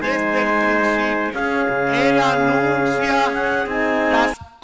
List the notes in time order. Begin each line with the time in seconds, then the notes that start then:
0.00 G#3 D#4 C5 G#5
1.33 C#4 G#4 F5
1.69 C#3
3.02 C#4
3.33 F#5
3.66 C4 D#4 G#5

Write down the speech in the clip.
desde el principio. Él anuncia las